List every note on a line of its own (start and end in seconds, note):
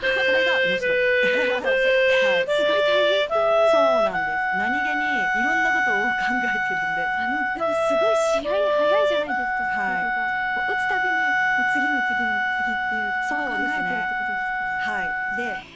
0.02 0.80 C5
0.80 1.63 B4
1.63 2.45 C5
2.47 3.29 D5
3.29 4.11 E5
4.11 7.58 F#5
7.58 8.41 E5
8.44 9.26 D5
9.26 15.63 F#5